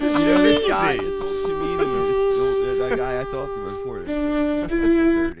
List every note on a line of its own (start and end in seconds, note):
0.00 0.61 D4
0.62 4.05 G4
4.06 4.68 D4
4.69 5.32 E4